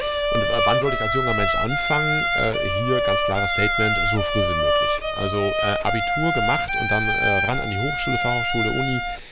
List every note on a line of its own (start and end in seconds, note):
0.00 0.83 D5
0.84 1.67 E5
1.67 2.51 F5
2.53 3.34 D5
3.34 4.16 F5
4.16 5.00 D5
5.00 5.83 D#5
5.84 6.67 F5
6.67 7.50 G5
7.50 9.17 F5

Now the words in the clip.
Und wann sollte ich als junger Mensch anfangen? Äh, hier ganz klares Statement, so früh wie möglich. Also äh, Abitur gemacht und dann ran an die Hochschule, Fachhochschule, Uni,